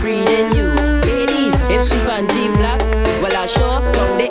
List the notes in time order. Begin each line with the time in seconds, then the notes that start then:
0.02 A3
0.54 D4
1.07 C#4
1.59 B3
1.87 A3
2.15 G#3
2.68 A3
3.22 A#3
3.73 B3